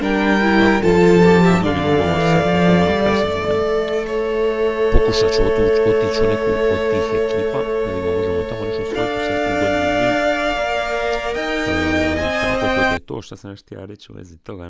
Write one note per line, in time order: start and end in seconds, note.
0.00 0.81 G3
0.00 0.41 D4
0.00 0.82 A#4
0.00 0.82 G5
0.41 0.81 E4
0.82 1.63 F3
0.82 1.22 F4
0.82 1.43 A4
0.82 1.63 A5
1.23 1.64 G4
1.44 1.62 E5
1.62 2.03 D3
1.62 10.56 A4
1.62 4.05 D5
1.62 3.26 F5
2.05 2.44 E3
2.44 2.85 F3
2.87 3.23 G3
3.23 8.91 A3
3.23 8.94 E5
4.07 8.93 C#5
8.94 10.56 D4
8.94 11.34 D5
8.94 11.34 F5
10.56 11.35 A#3
10.56 12.18 A#4
11.34 12.16 D#4
11.34 12.96 D#5
11.34 12.15 G5
12.16 12.97 C4
12.16 12.97 C5
12.16 12.57 G#5
12.59 12.97 G5